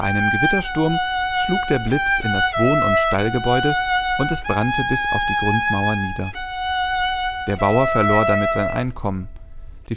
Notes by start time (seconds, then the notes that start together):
0.00 G5
0.63 F#5
1.91 G5
2.22 F#5
2.53 E5
3.18 F#5
4.43 G#5
6.34 F#5
7.58 E5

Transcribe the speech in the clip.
einem Gewittersturm schlug der Blitz in das Wohn- und Stallgebäude und es brannte bis auf die Grundmauer nieder. Der Bauer verlor damit sein Einkommen. Die